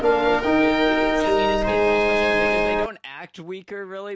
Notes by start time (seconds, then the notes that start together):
0.00 A#3 D4 A#4 F5
0.42 D#4 G5
1.24 G3 A#5
1.63 G#3 C5 G#5